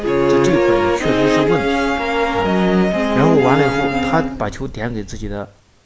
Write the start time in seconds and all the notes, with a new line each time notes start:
0.00 C#3 F4 G#4
0.06 C#5
0.53 A#3 A#4
0.99 C4 D#4 G#4 D#5
1.46 C#4 F5
1.97 A#3 A#4
2.43 F#3 D#5
2.91 G#3 C4 G#4
3.37 C#3 C#4 F5
3.90 C4